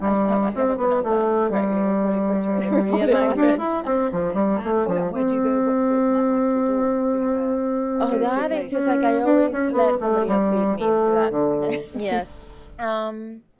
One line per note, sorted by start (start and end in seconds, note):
0.00 0.51 G3
0.54 0.77 C4
0.77 1.03 B3
1.03 1.50 A3
1.50 3.04 G3
3.10 3.35 C4
3.35 3.58 D4
3.58 3.83 E4
3.85 4.10 C4
4.12 4.34 F3
4.34 4.59 G3
4.64 4.87 A3
4.87 5.12 F3
5.12 8.71 C4
8.71 9.22 C#4
9.24 9.49 D4
9.52 9.72 C#4
9.72 9.97 B3
10.00 10.26 A3
10.27 10.78 G3
10.79 11.30 A3
11.30 11.81 D3